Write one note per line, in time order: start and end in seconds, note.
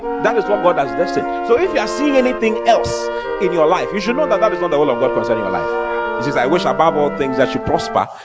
0.00 0.40 A#3
0.00 0.39 C#4
0.00 0.81 A#4
0.00 0.79 F#5
0.39 0.80 C4
0.39 0.79 D#4
0.79 1.60 C#4
0.79 3.20 F4
0.79 1.21 G#4
0.79 1.59 F5
1.23 1.62 A#4
1.60 2.40 A3
1.60 2.40 C5
1.60 2.40 D#5
2.40 3.23 A#3
2.40 4.00 A#4
2.40 3.21 D5
3.20 4.03 D#3
3.20 4.00 G4
3.20 4.80 C5
4.02 4.81 F3
4.02 6.39 F4
4.02 4.81 A4
4.80 5.61 A#2
4.80 7.20 A#4
4.80 6.38 D5
5.62 6.01 A#3
6.01 6.41 A3
6.38 6.80 G3
6.38 6.79 G4
6.38 7.98 E5
6.80 7.20 E3
6.80 7.22 G3
7.20 8.01 A3
7.20 7.62 C4
7.20 7.60 A4
7.61 8.02 A#3
7.61 8.01 G4